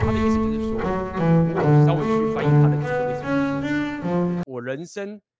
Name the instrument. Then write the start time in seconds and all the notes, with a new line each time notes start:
double bass
0.00 A3
0.82 F#3
1.18 E3
1.62 D3
2.00 A3
2.42 D3
2.82 B3
3.23 C#4
3.62 D4
4.02 F3